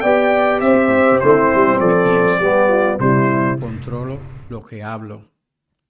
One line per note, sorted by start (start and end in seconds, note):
0.00 0.61 B3
0.00 1.23 G4
0.00 0.60 D5
0.00 0.59 G5
0.60 1.20 C4
0.60 1.22 C5
0.60 1.19 E5
1.20 1.52 A3
1.20 2.41 C4
1.20 1.79 E4
1.20 1.79 C5
1.54 1.79 G3
1.79 2.39 F3
1.79 2.38 A4
1.79 2.98 D5
2.39 2.98 G3
2.39 2.98 B3
2.39 2.68 G4
2.68 2.98 F4
2.98 3.58 C3
2.98 3.58 G3
2.98 3.62 E4
2.98 3.59 C5